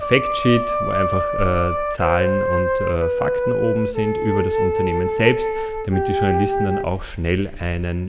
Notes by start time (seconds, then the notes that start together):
0.00 D5
1.99 C5
2.98 B4
3.94 A4
5.90 G4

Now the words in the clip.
Factsheet, wo einfach äh, Zahlen und äh, Fakten oben sind über das Unternehmen selbst, damit die Journalisten dann auch schnell einen